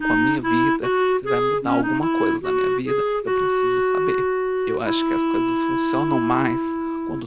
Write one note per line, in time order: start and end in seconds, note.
0.00 0.39 D#4
0.41 0.79 E4
0.79 1.20 F#4
1.23 1.62 G#4
1.62 1.82 C#4
1.82 2.00 D#4
2.00 2.40 E4
2.41 2.81 F#4
2.84 3.23 G#4
3.23 4.82 F#4
4.82 7.24 E4